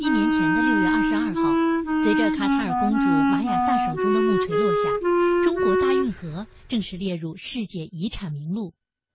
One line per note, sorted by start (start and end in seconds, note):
0.00 1.32 D#4
1.32 1.83 E4
1.83 2.35 D#4
2.35 2.61 C#4
2.65 2.89 B3
2.89 3.42 C#4
3.42 3.94 B3
3.94 4.46 F#4
4.47 5.00 G#4
5.00 5.52 F4
5.52 6.05 F#4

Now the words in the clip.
一年前的六月二十二号，随着卡塔尔公主玛雅萨手中的木锤落下，中国大运河正式列入世界遗产名录。